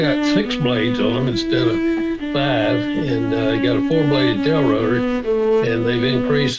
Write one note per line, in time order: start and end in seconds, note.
0.00 0.43 D4
0.44 1.31 B3
1.32 2.19 E4
2.19 3.06 D4
3.06 3.92 C#4
3.92 4.34 D4
4.34 4.78 C#4
4.79 5.23 B3
5.24 5.66 A3
5.66 6.53 B3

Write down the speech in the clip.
got six blades on them instead of five, and uh, got a four-bladed tail rotor and they've increased